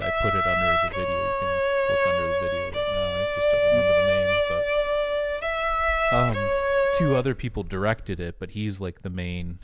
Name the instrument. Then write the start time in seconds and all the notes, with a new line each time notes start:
violin
0.00 E5
0.92 C#5
2.73 D5
5.41 E5
6.33 C#5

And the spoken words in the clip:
I put it under the video. You can look under the video right now. I just don't remember the names, but um, two other people directed it, but he's like the main.